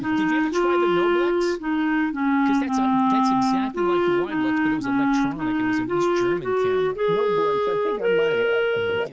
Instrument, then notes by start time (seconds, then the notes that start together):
clarinet
0.00 D#4
0.51 F4
1.59 D#4
2.12 C#4
2.65 C4
3.73 F4
4.27 D#4
4.80 C#4
5.35 D#4
5.86 F4
6.41 F#4
6.94 G#4
8.00 A#4